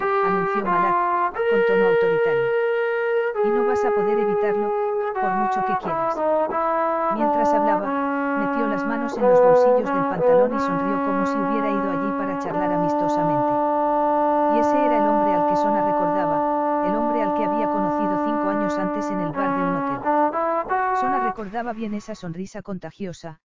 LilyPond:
\new Staff \with { instrumentName = "trombone" } { \time 4/4 \tempo 4 = 90 g'4 f'4 ais'2~ | ais'4 gis'2~ gis'8. fis'16~ | fis'8. e'8 dis'8 e'4 d'4 cis'16~ | cis'4.~ cis'16 b4 cis'8 b8 cis'16~ |
cis'2~ cis'8. d'4~ d'16~ | d'1~ | d'1~ | d'4 cis'4 d'8 e'8 fis'4 | }